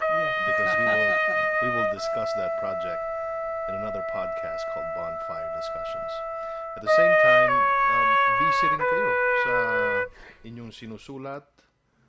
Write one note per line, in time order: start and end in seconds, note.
0.00 1.95 D#5
1.95 6.84 E5
6.86 7.48 D#5
7.48 8.78 C#5
8.79 10.09 B4